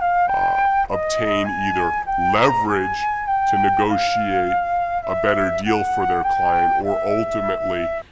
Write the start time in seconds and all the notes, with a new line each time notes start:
0.00 F5
0.27 G5
0.89 D#5
1.44 G#5
2.06 G5
2.37 A#5
2.67 G#5
3.26 G5
3.87 F5
5.02 E5
5.63 F#5
6.23 G5
6.83 E5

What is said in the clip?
uh, obtain either leverage to negotiate a better deal for their client or ultimately